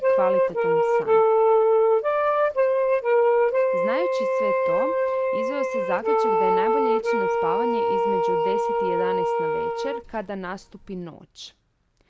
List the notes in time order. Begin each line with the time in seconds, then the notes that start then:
0.00 C5
0.54 A#4
1.04 A4
2.02 D5
2.54 C5
3.01 A#4
3.51 C5
6.02 A4
7.02 A#4